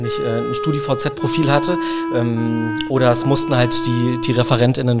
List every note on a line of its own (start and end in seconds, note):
0.00 1.16 G#4
1.16 2.32 E4
2.32 2.90 D#4
2.91 4.68 E4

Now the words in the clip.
nicht, äh, ein StudiVZ-Profil hatte. Ähm, oder es mussten halt die, die ReferentInnen